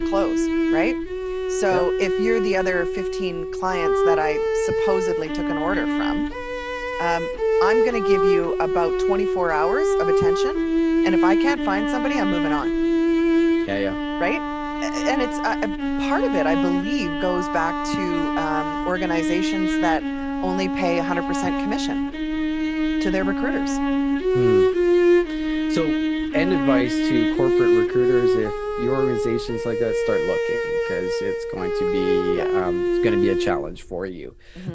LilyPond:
\new Staff \with { instrumentName = "viola" } { \time 4/4 \tempo 4 = 57 e'4 fis'2~ fis'8 g'8 | a'4 d'4 b'4 a'8 g'8 | fis'4 g'4 e'4 d'4 | e'4 d'2 cis'4 |
d'2 dis'4 cis'4~ | cis'4 dis'4 cis'4 fis'8 f'8 | dis'4 cis'8 dis'8 f'8 fis'8 gis'4 | ais'2 gis'8. fis'16 f'4 | }